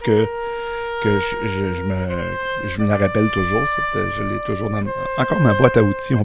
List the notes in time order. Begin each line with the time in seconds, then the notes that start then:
0.00 A#4
2.08 C5
2.78 D5
4.85 C5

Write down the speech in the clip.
que, que je, je- je me, je me la rappelle toujours. cette- je l'ai toujours dans ma- encore ma boîte à outils. On